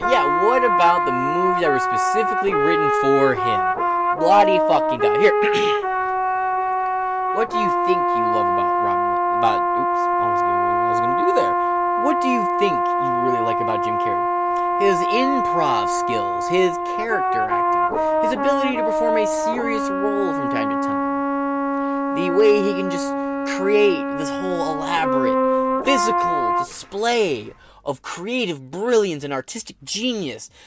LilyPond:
\new Staff \with { instrumentName = "trombone" } { \time 4/4 \tempo 4 = 72 f'2 fis'4 gis'4 | fis'8 f'8 dis'4 gis'4 fis'4~ | fis'4 f'2.~ | f'1~ |
f'1~ | f'8 fis'8 f'8 dis'8 cis'8 dis'4 cis'8~ | cis'1~ | cis'2 c'4 f'4 | }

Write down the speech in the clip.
Yeah, what about the movies that were specifically written for him? Bloody fucking die. Here. what do you think you love about Robin? About oops, almost gave away what I was gonna do there. What do you think you really like about Jim Carrey? His improv skills, his character acting, his ability to perform a serious role from time to time. The way he can just create this whole elaborate physical display of creative brilliance and artistic genius